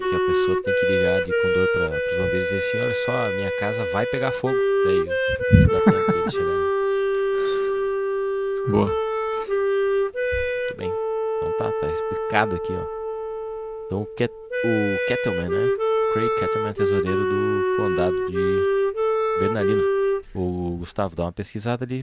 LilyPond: \new Staff \with { instrumentName = "clarinet" } { \time 4/4 \tempo 4 = 95 fis'4 b'4 ais'4 b'4~ | b'2. g'4 | c''8 b'8 a'4 g'2~ | g'2 a'4 g'4 |
b'4 a'2.~ | a'2. b'4~ | b'8 g'8 a'4. g'8 fis'4~ | fis'4 g'4 a'4 g'4 | }